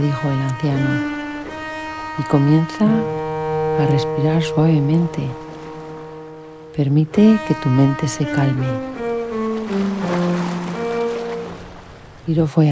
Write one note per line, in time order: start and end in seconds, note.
0.00 0.71 D#4
0.74 1.46 D4
1.47 2.85 D#4
2.85 7.14 D#3
7.17 8.22 D#4
8.22 8.58 D4
8.59 8.94 C4
8.95 9.31 A#3
9.31 9.67 A3
9.67 10.02 G3
10.02 10.73 F3
10.73 11.45 A#3